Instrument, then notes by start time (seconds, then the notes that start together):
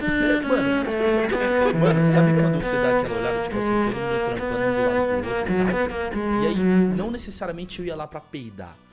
cello
0.00 D4
0.42 C#4
0.85 A3
1.32 B3
1.72 E3
2.62 B3
3.06 A#3
3.51 G#3
3.92 A#3
4.39 B3
5.23 A#3
5.48 F#3
5.71 B3
5.89 A#3
6.14 G#3
6.54 F#3